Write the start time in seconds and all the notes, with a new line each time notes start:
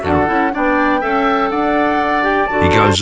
0.00 D4 F#4 A4 F#5
0.26 C#4 E4
0.52 B3 D4 D5 G5
1.00 C#4 A4 E5
1.50 D4 D5 F#5
2.22 G4 G5
2.46 D3 F#4 A5
2.71 C5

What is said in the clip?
error. He goes